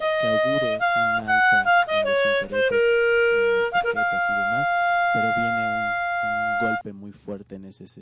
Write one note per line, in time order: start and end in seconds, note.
0.00 0.79 D#5
0.79 1.21 F5
1.26 1.64 F#5
1.64 1.85 F5
1.86 2.04 D#5
2.04 2.45 C#5
2.51 2.70 C5
2.70 3.71 A#4
3.71 3.82 F5
3.83 3.93 A#4
3.94 6.81 F5